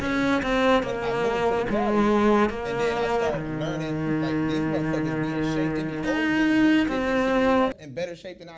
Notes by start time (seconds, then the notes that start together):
0.00 C#4
0.42 C4
0.82 A#3
1.69 G#3
2.49 A#3
3.33 D#3
6.03 D#4
6.88 C4